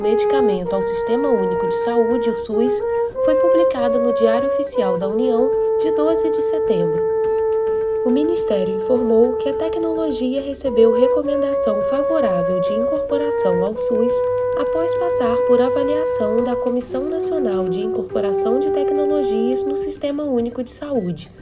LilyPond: \new Staff \with { instrumentName = "horn" } { \time 4/4 \tempo 4 = 96 gis'4 ais'2. | gis'8 ais'8 c''4 cis''4. b'8 | a'1~ | a'1~ |
a'4 b'4 cis''2~ | cis''4 ais'4 b'2~ | b'2. fis'4~ | fis'4 g'2. | }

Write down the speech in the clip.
medicamento ao Sistema Único de Saúde, o SUS, foi publicada no Diário Oficial da União de 12 de setembro. O Ministério informou que a tecnologia recebeu recomendação favorável de incorporação ao SUS após passar por avaliação da Comissão Nacional de Incorporação de Tecnologias no Sistema Único de Saúde,